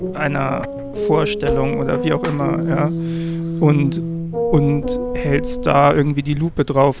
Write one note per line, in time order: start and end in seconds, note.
0.00 0.46 F#3
0.46 0.93 C#4
0.93 1.42 G#3
1.43 1.91 A#3
1.91 2.39 B3
2.39 4.32 E3
4.33 4.81 A#3
4.82 5.79 B3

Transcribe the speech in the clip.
einer Vorstellung oder wie auch immer, ja, und, und hältst da irgendwie die Lupe drauf